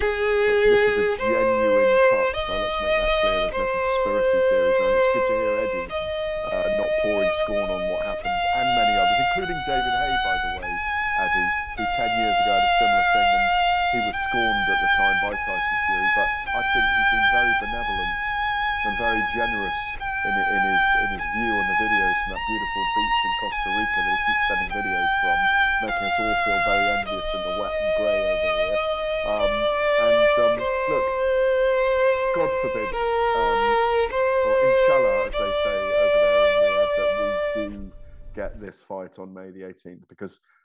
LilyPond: \new Staff \with { instrumentName = "violin" } { \time 4/4 \tempo 4 = 51 gis'4 c''4 dis''4 c''4~ | c''4 dis''2 f''4 | fis''4 gis''4 f''2 | g''4 gis''4 g''4 gis''4~ |
gis''4 g''4 gis''4 ais''4 | gis''4 g''4 f''4 dis''4~ | dis''4 d''4 c''2 | ais'4 c''4 d''2 | }